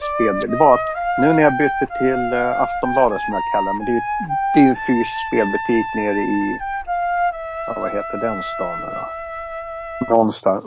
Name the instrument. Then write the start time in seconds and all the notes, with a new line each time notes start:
flute
0.00 D5
0.47 D#5
0.94 F5
1.40 G5
1.89 F5
2.83 G5
3.09 G#5
3.31 A#5
3.79 G#5
4.28 G5
4.73 A5
6.59 G5
6.86 F5
7.31 E5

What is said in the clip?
spel, det var att nu när jag bytte till eh, Aftonbladet som jag kallar men det är ju det är ju en fysisk spelbutik nere i, ja, vad heter den stan nu då? Någonstans,